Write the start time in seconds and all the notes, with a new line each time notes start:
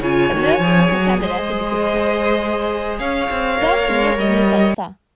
0.00 C#3 F4 C#5 G#5
0.32 D#3 F#4
0.59 F3 G#4
0.90 F#3
1.21 G#3 C5 D#5
2.98 C#4 C#5 F5
3.30 C4
3.56 A#4
3.63 A#3
3.87 G#3
4.17 G3 D#5